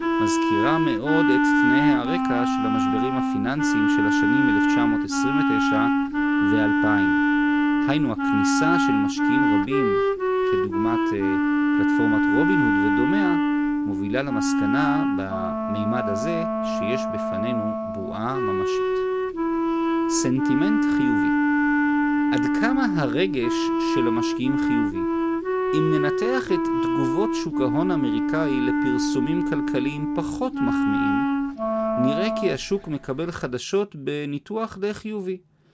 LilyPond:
\new Staff \with { instrumentName = "clarinet" } { \time 4/4 \tempo 4 = 59 e'4 d'4 c'4. d'8~ | d'4 cis'4 d'2 | cis'4 d'8 g'8 fis'8 e'8 d'4~ | d'2 cis'4 a4~ |
a2 fis'4 e'4 | d'2. e'4 | d'8 e'8 fis'4 e'4 d'4~ | d'2 cis'4 a4 | }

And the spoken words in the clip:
מזכירה מאוד את תנאי הרקע של המשברים הפיננסיים של השנים 1929 ו-2000. היינו הכניסה של משקיעים רבים, כדוגמת אה, פלטפורמת רובין הוד ודומיה, מובילה למסקנה במימד הזה שיש בפנינו בועה ממשית. סנטימנט חיובי עד כמה הרגש של המשקיעים חיובי? אם ננתח את תגובות שוק ההון האמריקאי לפרסומים כלכליים פחות מחמיאים, נראה כי השוק מקבל חדשות בניתוח די חיובי.